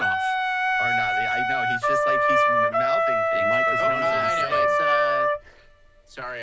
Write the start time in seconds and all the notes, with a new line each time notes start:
0.00 F#5
1.82 D5
2.72 E5
4.50 D5